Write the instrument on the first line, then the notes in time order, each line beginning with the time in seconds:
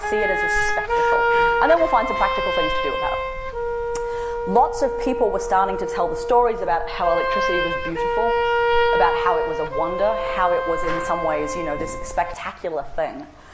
oboe
0.00 G#4
0.88 A#4
1.76 C5
3.52 A#4
7.01 C5
7.95 A#4
9.70 C5